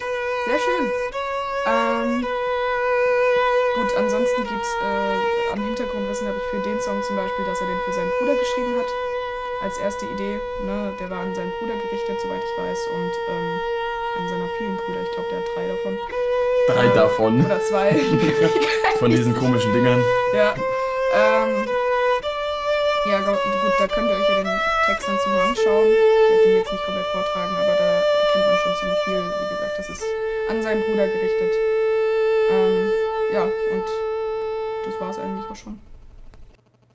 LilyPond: \new Staff \with { instrumentName = "violin" } { \time 4/4 \tempo 4 = 54 b'4 cis''4 b'2 | ais'4 b'2.~ | b'2 ais'2~ | ais'2~ ais'8 b'4 a'8~ |
a'4. b'4 c''4 b'8 | d''4 cis''8 d''8 e''8 cis''8 a'4 | d''2. a'4~ | a'1 | }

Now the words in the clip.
sehr schön. Ähm, Gut, ansonsten geht äh, an Hintergrundwissen habe ich für den Song zum Beispiel, dass er den für seinen Bruder geschrieben hat. Als erste Idee. Ne? Der war an seinen Bruder gerichtet, soweit ich weiß. Und ähm, einen seiner vielen Brüder. Ich glaube, der hat drei davon. Drei ähm, davon? Oder zwei. Von diesen komischen Dingern. Ja. Ähm, ja, gut, da könnt ihr euch ja den Text dann zu mal anschauen. Ich werde den jetzt nicht komplett vortragen, aber da erkennt man schon ziemlich viel. Wie gesagt, das ist an seinen Bruder gerichtet. Ähm, ja, und das war es eigentlich auch schon.